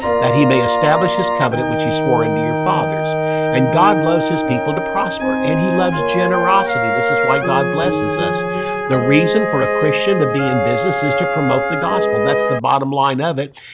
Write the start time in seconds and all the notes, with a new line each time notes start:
0.00 A#3 F4 D5 A#5
1.51 D#3 D#4 A#4 G5
3.73 D#4
4.45 C#4
5.19 C4 C5 G#5
5.91 A#3 F4 C#5
6.32 G5
6.65 A#4 F5
7.41 F3 G#4 G#5
7.82 D#3
8.16 F3
8.53 F#3
8.90 G#3 C5 D#5
10.36 C#4 C#5 F5
11.87 G#3 B4 D#5